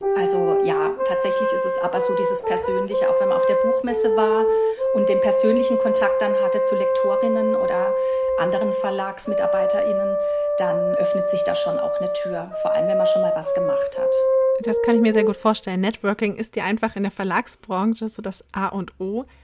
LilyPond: \new Staff \with { instrumentName = "horn" } { \time 4/4 \tempo 4 = 125 g'2 c''2 | b'4 a'8 b'8 c''2 | a'2 c''2~ | c''1~ |
c''2.~ c''16 d''8.~ | d''1~ | d''2 dis''2 | cis''4 c''4. ais'4 a'8 | }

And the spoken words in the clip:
Also ja, tatsächlich ist es aber so dieses Persönliche, auch wenn man auf der Buchmesse war und den persönlichen Kontakt dann hatte zu Lektorinnen oder anderen Verlagsmitarbeiterinnen, dann öffnet sich da schon auch eine Tür, vor allem wenn man schon mal was gemacht hat. Das kann ich mir sehr gut vorstellen. Networking ist ja einfach in der Verlagsbranche so das A und O.